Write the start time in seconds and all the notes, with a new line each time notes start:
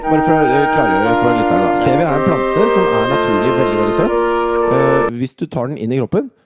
0.00 D#4 A#4 G5
1.02 D4 F4 F5
2.06 C4 G4 C5 D#5
2.55 A#3
3.07 A3 F4
4.07 A#3 A#4 D5
4.60 A4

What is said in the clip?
Bare for å eh, klargjøre for lytterne, da. Ja. Stevia er en plante som er naturlig veldig, veldig søt. Eh, hvis du tar den inn i kroppen,